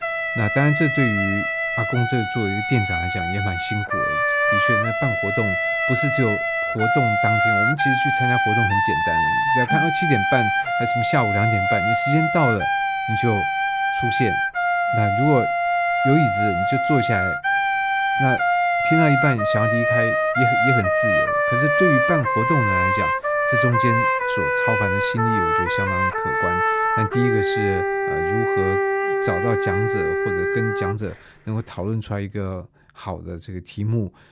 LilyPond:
\new Staff \with { instrumentName = "trumpet" } { \time 4/4 \tempo 4 = 62 e''2 fis''2 | d''4 e''2 f''4 | g''4 a''4 g''4 f''4~ | f''4 g''2 f''4~ |
f''2 g''4 f''4 | dis''4 f''8 dis''8 d''4 c''4 | d''8 c''8 b'4 a'8 b'16 c''16 a'4 | g'1 | }